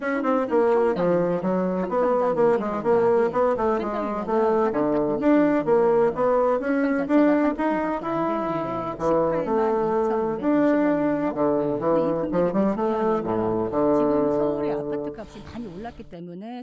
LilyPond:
\new Staff \with { instrumentName = "bassoon" } { \time 4/4 \tempo 4 = 127 cis'8 c'8 ais4 f4 fis4 | b4 ais8 gis8 ais4 b8 a8 | gis4 a4 d4 d'4 | ais4 b4 cis'4 d'4 |
dis'4 e'2 e4 | a2 d'2 | d4 e4 f8 g8 a4 | a,4 d2. | }